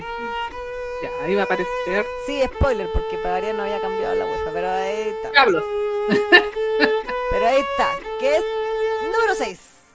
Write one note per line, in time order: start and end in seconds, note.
0.00 0.50 A#4
0.51 2.51 B4
2.53 5.52 A4
5.52 6.52 G#4
6.54 7.04 A4
7.05 7.50 B4
7.50 8.00 C#5
8.03 9.51 A4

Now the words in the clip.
ya, ahí va a aparecer. Sí, spoiler, porque para variar no había cambiado la UEFA, pero ahí está. Diablos. Pero ahí está, que es número 6.